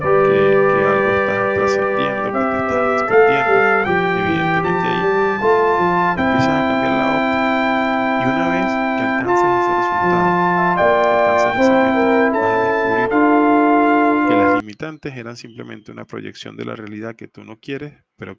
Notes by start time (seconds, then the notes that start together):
0.00 G3 G4 B4 D5
2.32 C4 C5 E5
2.69 B3
3.07 A3 A4 F5
3.47 G3
3.84 F3 G4 G5
4.24 E3
4.63 F3 A5
5.00 G3
5.41 A3 F4
5.77 F3
6.16 C4 E4 G5
9.24 F4 A5
10.01 F3
10.56 E5
10.76 A#3 D5 G5
11.56 C4 E4 C5
11.94 A#4
12.31 C#4 A4 A5
13.10 D4 F4 F5
14.24 B4